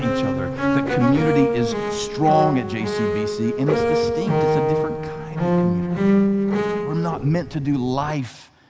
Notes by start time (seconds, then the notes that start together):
0.00 C4
0.57 C#4
0.88 B3
1.00 C#4
1.17 A#3
1.71 G#3
2.26 F#3
2.83 G#3
3.72 A#3
4.28 D#3
5.39 F3
5.95 G3
6.54 G#3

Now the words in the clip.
each other. That community is strong at JCBC and it's distinct. It's a different kind of community. We're not meant to do life